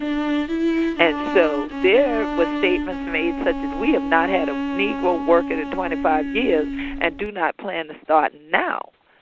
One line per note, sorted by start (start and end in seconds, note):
0.00 0.48 D4
0.48 0.95 E4
0.95 1.68 D4
1.70 1.92 C#4
1.92 2.89 D4
2.89 7.24 C#4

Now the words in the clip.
And so there were statements made such as we have not had a Negro working in 25 years and do not plan to start now.